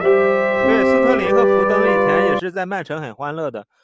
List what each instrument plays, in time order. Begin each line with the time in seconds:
0.00 tuba G3, trombone G4, horn C5, trumpet E5
0.62 tuba C4
1.20 tuba G3, horn B4, trumpet D5
1.84 trombone F4